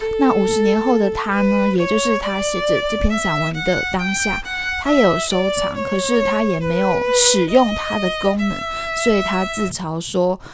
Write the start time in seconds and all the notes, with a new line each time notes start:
0.00 A4
1.31 B4
1.79 C#5
2.22 D5
3.09 E5
3.54 F#5
3.98 G5
4.45 F#5
4.84 E5
5.30 D5
5.75 C#5
6.60 B4
7.48 D#5
8.38 E5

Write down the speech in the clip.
那五十年后的他呢？也就是他写着这篇散文的当下，他也有收藏，可是他也没有使用它的功能，所以他自嘲说，